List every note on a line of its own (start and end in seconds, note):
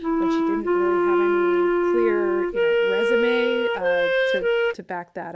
0.00 0.63 E4
0.63 2.52 F4
2.52 3.79 A#4
3.80 4.41 C5
4.41 4.73 A#4